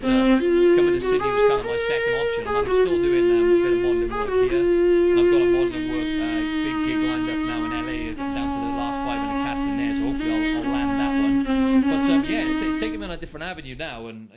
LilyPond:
\new Staff \with { instrumentName = "viola" } { \time 4/4 \tempo 4 = 147 c'4 f'4. fis'8 gis'4 | ais'2 gis'8 fis'8 f'4~ | f'2 gis'8 fis'8 f'4~ | f'2 dis'2~ |
dis'1 | cis'1~ | cis'4 dis'4 cis'2 | c'4 cis'4 dis'2 | }